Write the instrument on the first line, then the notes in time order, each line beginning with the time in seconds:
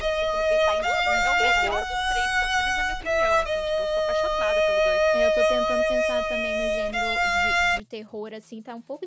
violin
0.00 D#5
0.82 F5
1.71 F#5
3.05 E5
3.45 D#5
6.92 F5